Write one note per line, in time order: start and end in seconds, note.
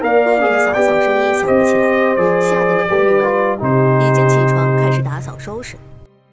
0.00 0.73 A#3
0.00 0.36 A#4
0.00 1.43 D5
0.00 0.73 F5
0.40 0.75 G#4
0.73 1.46 B3
0.73 2.17 G4
0.73 1.45 G5
1.43 2.16 C4
1.43 2.86 C5
1.43 2.15 D#5
2.15 2.88 F3
2.15 2.88 G#4
2.15 3.58 D5
2.88 3.60 G3
2.88 3.23 G4
2.88 3.58 B4
3.23 3.58 F4
3.58 5.04 C3
3.58 5.01 D#4
3.58 5.01 G4
3.58 5.06 C5